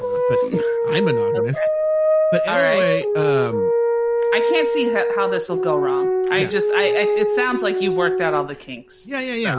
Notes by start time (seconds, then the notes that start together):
0.00 B4
0.52 A#4
1.53 D#5
2.51 C#5
3.00 G#4
3.50 A#4
5.48 F#4
6.48 G#4
7.49 F#4